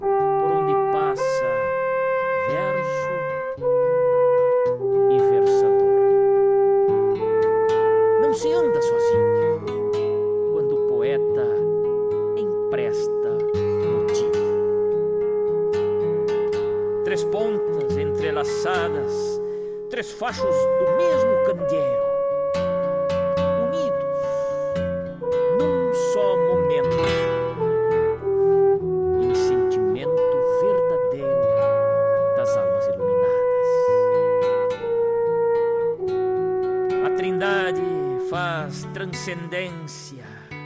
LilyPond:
\new Staff \with { instrumentName = "horn" } { \time 4/4 \tempo 4 = 50 g'4 c''2 b'4 | g'2 a'4 ais'4 | gis'1~ | gis'1~ |
gis'4 c''4 cis''2~ | cis''4 b'2 a'8 g'8 | fis'4 b'4 cis''4. b'8~ | b'4 ais'4 fis'2 | }